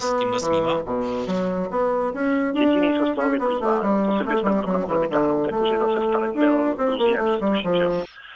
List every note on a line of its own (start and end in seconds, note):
0.00 0.40 B3
0.40 0.82 E3
0.85 1.26 B2
1.26 1.69 F#3
1.70 2.12 B3
2.13 2.54 C#4
2.54 3.16 D4
3.16 3.37 C#4
3.39 3.60 B3
3.60 3.81 A3
3.81 4.23 G3
4.25 4.42 A3
4.42 4.63 G3
4.65 4.86 F#3
4.87 5.08 E3
5.09 5.49 D3
5.49 6.34 A3
6.34 6.76 D4
6.77 6.97 C4
6.97 7.16 A#3
7.16 7.38 A3
7.40 7.61 G3
7.63 8.05 F3